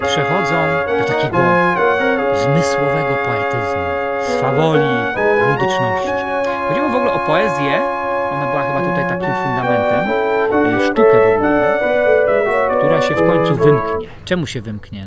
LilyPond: <<
  \new Staff \with { instrumentName = "trumpet" } { \time 4/4 \tempo 4 = 137 f''2 fis''4 gis''4 | fis''4 f''2.~ | f''2~ f''8. fis''4 gis''16~ | gis''8. ais''4 gis''2~ gis''16~ |
gis''1~ | gis''4 a''4 g''2 | fis''4 e''4 fis''2 | e''4 d''2 cis''4 | }
  \new Staff \with { instrumentName = "horn" } { \time 4/4 cis''2. c''4 | cis''1~ | cis''2.~ cis''8. b'16~ | b'8. cis''2.~ cis''16~ |
cis''1~ | cis''2 d''4 a'4~ | a'8 b'8 cis''4 d''2~ | d''8 cis''4. b'4 a'4 | }
  \new Staff \with { instrumentName = "trombone" } { \time 4/4 gis'2 cis'8 dis'8 f'4~ | f'8 ais'8 gis'2.~ | gis'2~ gis'8. cis'4 dis'16~ | dis'16 f'8 fis'2 f'4~ f'16~ |
f'1~ | f'4 fis'2 e'4 | fis'8 g'8 a'2 b'4~ | b'8 fis'4. gis'4 e'4 | }
  \new Staff \with { instrumentName = "tuba" } { \time 4/4 cis'2 ais4 f4 | ais8 c'8 cis'2.~ | cis'4.~ cis'16 b4 ais4 gis16~ | gis8. fis4 cis'2~ cis'16~ |
cis'1 | f4 fis4 b4 cis'4 | d'4 a4 d'8 cis'8 b8 a8 | gis8 ais8 b4 e4 a4 | }
>>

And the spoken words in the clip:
przechodzą do takiego zmysłowego poetyzmu, swawoli, ludyczności. Chodziło w ogóle o poezję, ona była chyba tutaj takim fundamentem, y, sztukę w ogóle, która się w końcu wymknie. Czemu się wymknie?